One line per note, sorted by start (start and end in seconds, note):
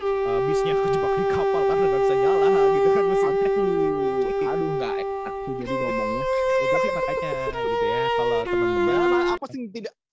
0.00 5.62 G4
5.65 7.53 C5
7.53 8.45 A#4
8.45 9.37 F4